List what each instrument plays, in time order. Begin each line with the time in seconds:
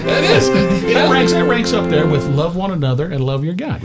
0.00 cello E3, viola C4, violin G4 C5
0.39 cello C3
0.80 cello F3, violin F4 A4
1.59 cello F2, viola A3, violin C4 F4